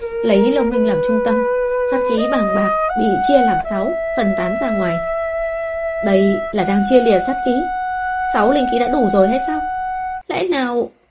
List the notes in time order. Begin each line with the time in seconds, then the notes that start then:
0.00 A#4
0.71 B4
2.17 D#5
2.89 F#5
3.63 E5
6.56 F#5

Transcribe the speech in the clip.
lấy Lâu Minh làm trung tâm. Sát khí bàng bạc bị chia làm sáu, phân tán ra ngoài. Đây là đang chia lìa sát khí. Sáu linh khí đã đủ rồi hay sao? Lẽ nào